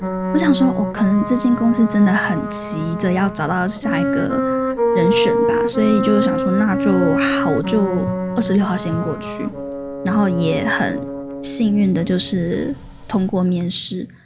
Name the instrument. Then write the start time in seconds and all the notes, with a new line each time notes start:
bassoon
0.00 F#3
0.94 G#3
3.81 C#4
4.28 C4
4.76 A#3
5.72 C4
6.66 C#4
7.63 F#3
8.57 G#3
9.50 C#3